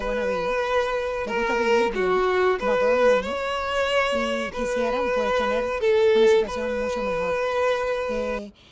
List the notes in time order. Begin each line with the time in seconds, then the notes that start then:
0.00 B4
1.27 A#4
1.94 F#4
2.59 B4
3.22 C#5
4.52 B4
5.80 A4
6.47 B4